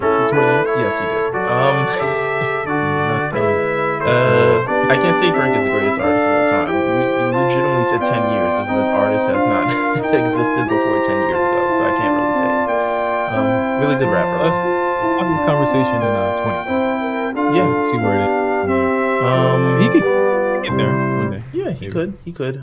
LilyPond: <<
  \new Staff \with { instrumentName = "trumpet" } { \time 4/4 \tempo 4 = 90 a'8 b'8 cis''4 d''4 e''4 | d''4 e''4 c''4 d''4 | e''4 f''4 g''4 a''4 | g''2 f''4 g''8 gis''8 |
ais''4 a''2 g''4~ | g''4 a''2. | g''2 f''2 | e''4 d''2 c''4 | }
  \new Staff \with { instrumentName = "horn" } { \time 4/4 e'4 a'2.~ | a'4 b'4 a'4 g'4~ | g'4 d''4 c''2 | d''4 c''4. ais'4. |
c''2 d''2 | c''2. d''4~ | d''4 c''8 ais'8 a'4 g'4~ | g'4 a'4 g'8 f'8 e'4 | }
  \new Staff \with { instrumentName = "trombone" } { \time 4/4 cis'8 d'8 e'4 fis'4 g'4 | fis'4 e'2 d'4~ | d'8 c'16 e'16 a'4 g'4 f'4~ | f'4 dis'4 f'4 dis'8 f'8 |
g'4 f'2. | e'4 f'2.~ | f'4 e'4 f'4 d'4 | c'2 b4 g4 | }
  \new Staff \with { instrumentName = "tuba" } { \time 4/4 a2 fis4 cis4 | d4 gis4 a4 b4 | c'4 d'4 e'4 f'4 | b4 c'4 d'4 dis'4 |
e'4 f'8 e'8 d'8 c'8 ais4 | c'4 f4 f'8 e'8 d'8 c'8 | ais4 c'4 d'4 b4 | c'4 f4 g4 c4 | }
>>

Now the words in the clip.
the Tory Lanez. yes, he did. Um, That, that was uh, I can't say Drake is the greatest artist of all time. You you legitimately said ten years if an artist has not existed before ten years ago, so I can't really say it. Um, really good rapper. Let's- let's have this conversation in uh twenty. Yeah. see where it is. Twenty years. Um, he could, he could get there one day. Yeah, he Maybe. could. He could.